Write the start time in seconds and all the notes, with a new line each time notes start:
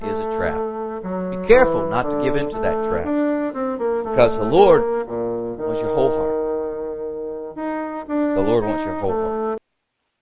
0.00 A3
1.02 F#3
1.49 E3
2.01 D3
2.51 A3
3.03 D4
3.53 C4
3.78 A#3
4.03 A3
4.55 A#3
5.06 A#2
5.57 D#3
7.55 D#4
8.07 D4
8.60 D#4
9.07 A3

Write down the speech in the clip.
is a trap. Be careful not to give into that trap. Because the Lord wants your whole heart. The Lord wants your whole heart.